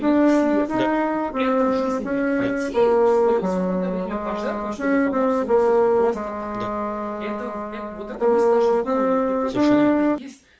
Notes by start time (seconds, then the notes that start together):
0.00 D4
0.68 D#4
1.33 C4
2.04 C#4
2.73 A#3
3.41 F#3
4.08 G#3
4.78 C#4
5.11 C4
5.47 A#3
6.14 G#3
8.19 A#3
8.84 C4
9.54 D4